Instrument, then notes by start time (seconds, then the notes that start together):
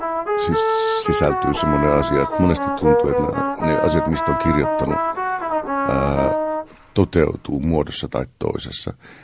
trombone
0.00 E4
0.26 G#4
0.52 A4
1.04 G#4
1.28 F#4
1.56 E4
2.30 D#4
2.55 C#4
2.82 A#3
3.08 B3
3.32 C#4
3.60 D#4
4.12 E4
4.62 D#4
4.89 E4
5.15 F#4
5.41 E4
5.50 D#4
5.66 C#4
6.14 D#4